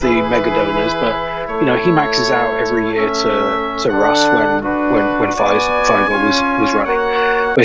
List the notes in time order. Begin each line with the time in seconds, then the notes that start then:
0.00 E3 E4 G#4 B4
1.47 A3 A4 C#5
2.95 C#4 E5
3.88 D3 D4 F#5
4.61 D4 F#4 B4
5.35 B3 D5 G#5
6.09 C#4 F4 C#5
6.84 A#3 F#4 F#5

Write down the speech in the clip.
the mega donors, but you know he maxes out every year to to Russ when when when Feingold was was running. But